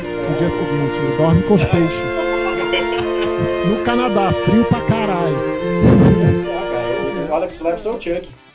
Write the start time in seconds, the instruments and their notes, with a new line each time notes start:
0.00 cello A#2, viola D4, violin F4 A#4
1.71 cello A3, viola F4, violin C5 F5
2.57 violin A#4
3.00 violin C5 D#5
3.84 cello A#3, violin A#4 D5
4.71 cello D#3, viola G4, violin C5
5.58 cello F3, viola F4, violin A4
6.43 cello A#3, violin A#4 D5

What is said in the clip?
No dia seguinte, dorme com os peixes. No Canadá, frio pra caralho. Ah, cara, o, Assim, o Alex Lifeson é o Chuck.